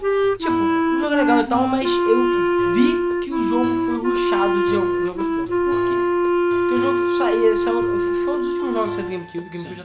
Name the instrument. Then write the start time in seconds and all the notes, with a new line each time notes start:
clarinet
0.00 G4
0.39 E4
1.08 D4
1.45 C4
1.81 F4
3.27 E4
4.00 F4
5.14 E4
5.47 F4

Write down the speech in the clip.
Tipo, o jogo é legal e tal, mas eu vi que o jogo foi rushado de, em alguns pontos. Por quê? Porque o jogo saía, saiu, foi um dos últimos jogos da GameCube, o GameCube já